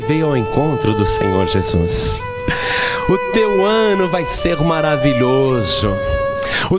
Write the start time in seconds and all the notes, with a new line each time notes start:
0.00 A4
2.18 B4
4.37 D5
5.50 C#5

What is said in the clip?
veio ao encontro do Senhor Jesus. O teu ano vai ser maravilhoso. O